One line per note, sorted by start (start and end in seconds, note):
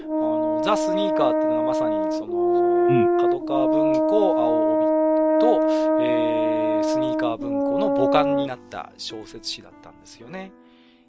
0.00 2.26 D#4
2.27 3.39 F4
3.39 7.35 D#4
7.38 8.50 C#4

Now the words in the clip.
あの、ザ・スニーカーっていうのがまさに、その、うん、角川文庫青帯と、えー、スニーカー文庫の母艦になった小説誌だったんですよね。